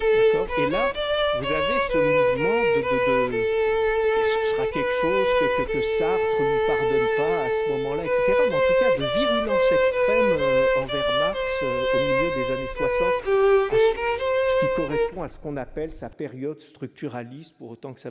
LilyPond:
\new Staff \with { instrumentName = "violin" } { \time 4/4 \tempo 4 = 127 a'4 b'8 cis''8 d''4 cis''4 | b'4 ais'4 b'4 a'4~ | a'2 b'2 | a'1~ |
a'4 b'4 c''4 d''4 | c''4 b'4 c''4 d''4 | c''2. b'4 | g'4 a'8 ais'8 c''4. ais'8 | }